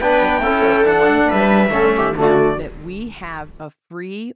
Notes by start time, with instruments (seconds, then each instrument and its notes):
0.00 cello B3, trombone D4, viola B4, trumpet G5
0.42 cello C#4, trombone E4, viola A4
0.83 trombone D4, cello D4, trumpet F#5
1.28 cello G3, viola B4, trumpet E5
1.69 cello A3, trombone C#4, viola A4
1.96 viola G4
2.14 cello D3, trombone A3, viola F#4
2.20 trumpet D5